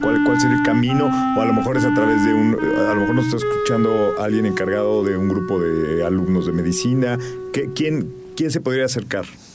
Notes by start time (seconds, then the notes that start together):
0.00 D4
0.85 C4
1.71 D4
2.55 D#4
3.36 G#4
4.21 F#4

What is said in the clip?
¿Cuál, ¿Cuál sería el camino? O a lo mejor es a través de un... A lo mejor nos está escuchando alguien encargado de un grupo de alumnos de medicina. ¿Qué- quién, ¿Quién se podría acercar?